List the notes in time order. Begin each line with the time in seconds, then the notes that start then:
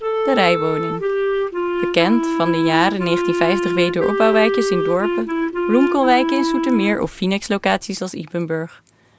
0.00 A4
1.00 G4
1.51 F4
1.96 E4
2.97 F4
3.98 G4
4.99 F4
5.25 E4
5.52 F4
5.99 E4